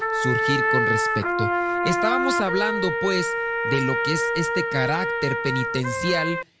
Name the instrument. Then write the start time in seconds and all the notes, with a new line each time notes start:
trumpet
0.00 A4
1.23 F4
2.47 A#4
5.83 C5